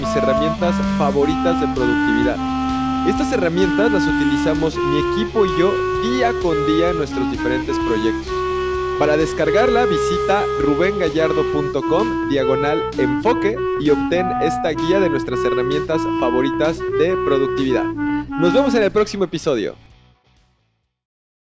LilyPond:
\new Staff \with { instrumentName = "clarinet" } { \time 4/4 \tempo 4 = 102 a4 g4 c'4 d'4 | c'2 d'2 | f'4 fis'2 gis'4 | cis'8 dis'8 e'4 fis'2 |
gis'2. fis'4 | e'4 a'4 d'8 e'8 fis'8 cis'8 | b4 e'4 fis'4 e'4~ | e'8 fis'16 g'16 fis'4 e'8 d'8 cis'4 | }